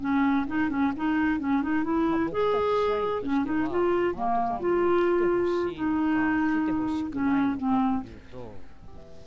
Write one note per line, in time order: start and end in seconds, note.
0.00 0.46 C#4
0.47 0.69 D#4
0.69 0.92 C#4
0.96 1.39 D#4
1.39 1.62 C#4
1.62 1.84 D#4
1.84 2.29 E4
2.31 3.22 G#4
3.22 3.44 C#4
3.44 3.67 D#4
3.70 4.14 F4
4.14 4.60 A#3
4.60 5.74 F4
5.74 7.11 D#4
7.11 7.57 C#4
7.57 8.03 C4